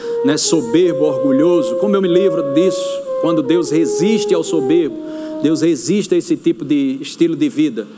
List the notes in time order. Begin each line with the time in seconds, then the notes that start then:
0.00 A#4
0.43 G#4
0.60 A#4
0.82 C5
2.03 C#5
3.04 C5
3.43 A#4
3.63 G#4
4.44 G4
4.86 D#4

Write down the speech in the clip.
né, soberbo, orgulhoso. Como eu me livro disso? Quando Deus resiste ao soberbo, Deus resiste a esse tipo de estilo de vida.